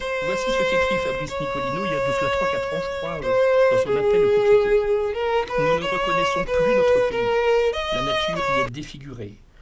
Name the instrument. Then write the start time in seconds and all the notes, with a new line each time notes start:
violin
0.00 C5
1.28 C#5
3.22 C5
3.85 G#4
5.14 A#4
5.48 B4
5.81 C#5
6.47 B4
7.11 A#4
7.72 D#5
8.35 C#5